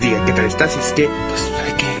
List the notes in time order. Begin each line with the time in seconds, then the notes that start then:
0.00 F#3 F#4 A#4 C#5
0.49 B3 B4 D5
0.99 C#4 E4 A4 E5
1.48 D4 F#5
1.75 B4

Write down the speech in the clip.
diga qué tal está, así es que pues hay que